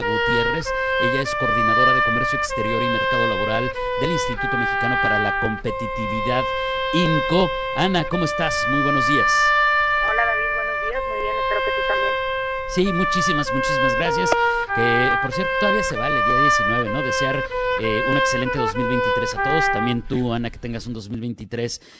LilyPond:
\new Staff \with { instrumentName = "oboe" } { \time 4/4 \tempo 4 = 96 ais'4 c''4 d''2 | c''2 b'4 g'4~ | g'4 c''2.~ | c''4 d''2.~ |
d''4. c''2~ c''8~ | c''8 d''4 c''4 ais'4 g'8~ | g'8 c''4 d''4. c''4 | b'8 c''4 b'16 a'16 b'4 g'4 | }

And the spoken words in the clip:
Gutiérrez. Ella es coordinadora de Comercio Exterior y Mercado Laboral del Instituto Mexicano para la Competitividad, INCO. Ana, ¿cómo estás? Muy buenos días. Hola David, buenos días. Muy bien, espero que tú también. Sí, muchísimas, muchísimas gracias. Que, por cierto, todavía se vale, día 19, ¿no? Desear eh, un excelente 2023 a todos. También tú, Ana, que tengas un 2023